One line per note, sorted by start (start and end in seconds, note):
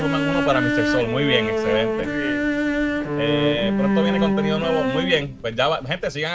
0.00 0.49 C#4
0.49 1.01 D4
1.01 2.04 A3
2.04 3.04 D4
3.04 3.56 D3
3.60 4.60 G3
4.60 5.12 C4